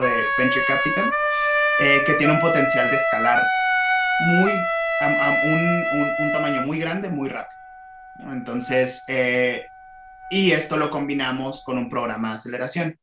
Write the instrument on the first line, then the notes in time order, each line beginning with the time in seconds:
trumpet
0.01 C#5
1.11 D5
2.24 E5
3.34 F#5
4.45 E5
6.67 F#5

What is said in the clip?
de venture capital, eh, que tiene un potencial de escalar muy, a, un, un, tamaño muy grande, muy rápido. Entonces, eh, y esto lo combinamos con un programa de aceleración.